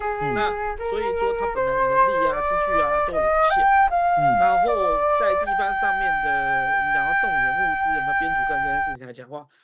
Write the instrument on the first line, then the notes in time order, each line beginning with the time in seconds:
flute
0.00 G#4
0.78 A#4
1.55 C5
2.32 D5
3.12 D#5
3.50 G5
3.90 F5
4.67 D5
5.45 G5